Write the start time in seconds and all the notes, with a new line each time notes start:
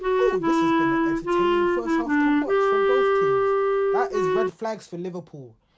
0.00 F#4
0.39 E4
1.24 F4
1.82 E4
2.04 D4
2.45 G4
4.09 F#4